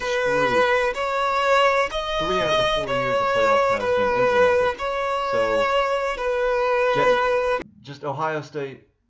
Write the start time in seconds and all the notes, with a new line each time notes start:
0.00 B4
0.94 C#5
1.90 D#5
2.87 C#5
3.79 B4
4.78 C#5
6.17 B4